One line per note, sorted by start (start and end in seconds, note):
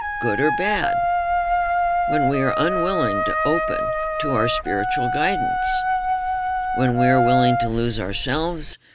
0.00 0.77 G#5
0.80 2.31 F5
2.31 4.62 D#5
4.63 6.93 F#5
6.93 7.70 F5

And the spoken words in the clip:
good or bad, when we are unwilling to open to our spiritual guidance, when we are willing to lose ourselves